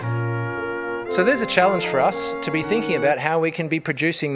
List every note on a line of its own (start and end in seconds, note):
0.00 0.52 A#2
0.00 1.05 C#4
0.00 1.32 F4
0.00 1.05 A#4
0.56 1.04 A#3
1.04 1.31 A3
1.04 1.58 C4
1.04 2.62 F5
1.32 1.58 G3
1.32 1.58 G4
1.58 2.09 F3
1.58 1.82 F4
1.58 2.11 A4
1.82 2.08 D#4
2.09 2.61 A#3
2.09 3.12 C#4
2.09 3.12 A#4
2.61 3.12 D#3
2.61 3.12 F#5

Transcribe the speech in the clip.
So there's a challenge for us to be thinking about how we can be producing